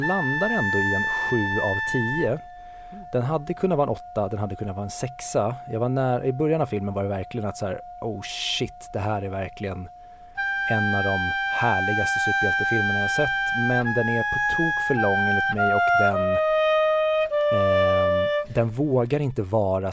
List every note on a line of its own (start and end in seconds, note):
0.00 2.29 A5
2.29 10.36 F5
10.36 13.82 G5
13.84 14.96 G#5
14.96 15.53 G5
15.56 16.12 F5
16.12 17.27 D#5
17.30 18.45 D5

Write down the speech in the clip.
landar ändå i en 7 av 10. Den hade kunnat vara en 8, den hade kunnat vara en 6. Jag var när, i början av filmen var det verkligen att så här, oh shit, det här är verkligen en av de härligaste superhjältefilmerna jag sett. Men den är på tok för lång enligt mig och den eh, den vågar inte vara